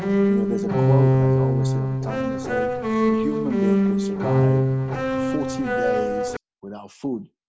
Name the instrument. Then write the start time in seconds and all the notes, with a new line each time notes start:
double bass
0.00 G3
0.70 C3
2.09 C4
2.48 B3
2.82 A3
3.51 G3
4.22 C3
4.94 C4
5.64 B3